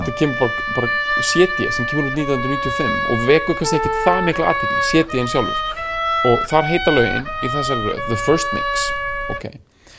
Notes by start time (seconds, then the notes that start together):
0.01 D5
2.17 C#5
3.63 A4
4.32 C#5
5.08 D#5
5.75 E5
6.49 F#5
7.24 D#5
7.96 C#5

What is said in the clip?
þetta kemur bara, bara séti sem kemur út 1995 og vekur kannski ekki það mikla aðtegli séti en sjálfur. Og þar heita lögin í þessari röð The First Mix. Ok.